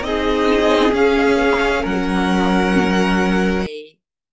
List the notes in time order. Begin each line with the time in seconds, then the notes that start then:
0.00 C4 D#4 G#4 D#5
0.92 C#4 F5
1.82 F#3 A#4 F#5